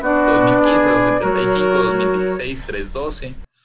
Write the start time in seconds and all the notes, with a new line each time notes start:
0.00 B3 D4 F#4 D5
0.62 G#4
1.21 F#3 F#4 A#4 C#5